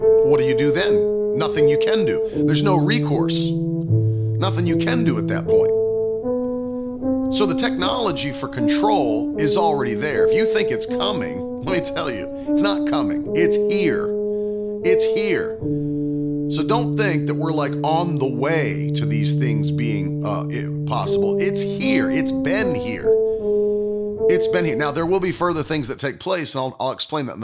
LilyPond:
\new Staff \with { instrumentName = "tuba" } { \time 4/4 \tempo 4 = 77 a4 gis4 a4 d4 | e4 a,4 e4 a4 | b4 c'4 cis'4 d'4 | gis4 a4 b4 cis'4 |
d'4 gis2 a4 | d1~ | d2. g4 | c'4 b8 a8 gis4 a4 | }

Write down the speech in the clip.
What do you do then? Nothing you can do. There's no recourse. Nothing you can do at that point. So the technology for control is already there. If you think it's coming, let me tell you, it's not coming. It's here. It's here. So don't think that we're like on the way to these things being uh, possible. It's here. It's been here. It's been here. Now there will be further things that take place, and I'll, I'll explain that in